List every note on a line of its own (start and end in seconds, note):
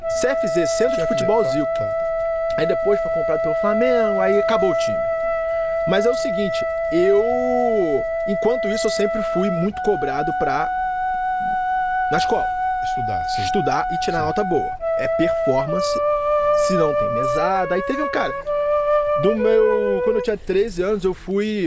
0.00 9.69 E5
9.70 14.78 F#5
14.79 15.67 E5
15.67 17.51 D5
17.51 18.43 C#5
18.44 19.36 D5
19.36 20.29 B4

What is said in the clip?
CFZ, Centro de CFZ, Futebol tá, Zico. Tá, tá. Aí depois foi comprado pelo Flamengo, aí acabou o time. Mas é o seguinte, eu. Enquanto isso, eu sempre fui muito cobrado pra. Na escola. Estudar, sim. Estudar e tirar nota boa. É performance, se não tem mesada. Aí teve um cara. Do meu. Quando eu tinha 13 anos, eu fui.